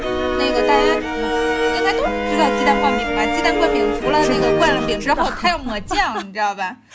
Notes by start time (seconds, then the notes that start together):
0.00 B3 D#4 F#4 D#5
0.54 G#4
1.01 A#3 A#4 F#5
2.02 G#3 B4 F5
3.00 A#3 D4
3.06 A#4
3.53 G#4
4.00 D#3 A#3 G4 D#5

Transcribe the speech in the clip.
那个大家我应该都知道鸡蛋灌饼吧？鸡蛋灌饼除了那个灌了饼之后，它要抹酱，你知道吧？